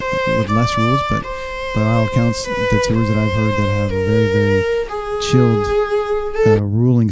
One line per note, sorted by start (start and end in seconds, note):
0.00 0.45 C5
0.47 1.21 D5
1.23 2.44 C5
2.44 2.93 B4
2.94 3.90 C5
3.90 4.87 A#4
4.88 6.34 G#4
6.34 6.59 A4